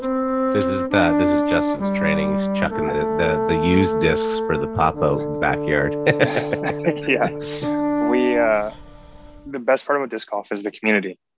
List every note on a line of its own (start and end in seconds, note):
0.00 0.89 C4
0.89 1.79 D4
1.79 2.68 G3
2.69 4.93 A3
4.93 7.60 D3
7.60 8.50 D4